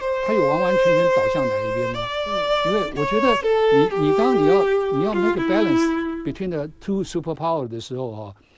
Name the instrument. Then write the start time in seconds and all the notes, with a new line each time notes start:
violin
0.00 C5
1.94 D5
2.96 C#5
3.43 A4
3.90 G4
5.12 F4
5.37 E4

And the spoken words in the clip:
它有完完全全倒向哪一边吗？嗯，因为我觉得你你当你要你要 make a balance between the two superpower 的时候啊，